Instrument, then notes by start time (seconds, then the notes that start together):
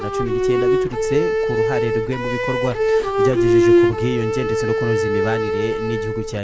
viola
0.00 G4
0.26 F#4
0.92 A4
2.11 B4
2.74 A4
3.02 G4
3.34 F4
3.92 A4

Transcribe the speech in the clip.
na cumi n'icyenda. Biturutse ku ruhare rwe mu bikorwa byagejeje ku bwiyunge ndetse no kunoza imibanire n'igihugu cya